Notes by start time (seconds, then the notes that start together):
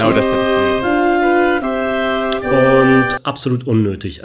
0.00 C4 G4 C5
0.07 D#5
0.81 D4 F4 F5
1.21 B4
1.60 C4 G4 C5 E5
2.40 B3 D5 G5